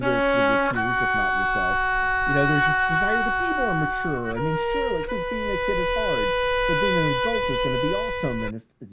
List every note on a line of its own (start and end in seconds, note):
0.01 0.73 C#4
0.74 4.35 F#4
4.35 5.07 A#4
5.07 8.50 B4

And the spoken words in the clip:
this with your peers, if not yourself. You know, there's this desire to be more mature. I mean, surely, because being a kid is hard. So being an adult is going to be awesome and